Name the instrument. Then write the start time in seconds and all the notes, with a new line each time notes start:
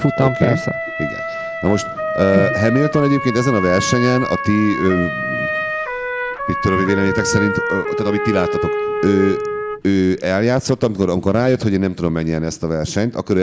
trumpet
0.00 E5
1.96 D#5
2.92 C#5
4.88 D#5
5.86 B4
6.38 C#5
6.87 A#4
7.84 G#4